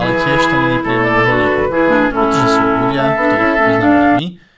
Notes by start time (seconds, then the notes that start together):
0.00 E3 E4 G#4 B4
0.83 A3 A4 C#5
1.03 D5
1.25 D3 F#4 B4
1.69 E3 E4 G#4
1.88 D4
2.10 A2 C#4 E4 A4
2.94 A3 A4 E5
3.15 B3 D4
3.36 C#4 E4
3.57 A3 C#4
3.79 D4 F5